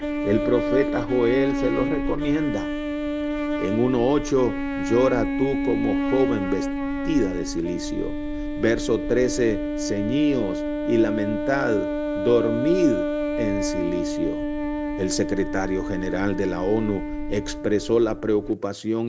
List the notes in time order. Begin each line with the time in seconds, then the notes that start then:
0.00 D4
1.07 C#4
2.19 D4
4.34 C#4
7.63 D4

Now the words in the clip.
El profeta Joel se lo recomienda. En 1.8, llora tú como joven vestida de silicio. Verso 13, ceñíos y lamentad, dormid en silicio. El secretario general de la ONU expresó la preocupación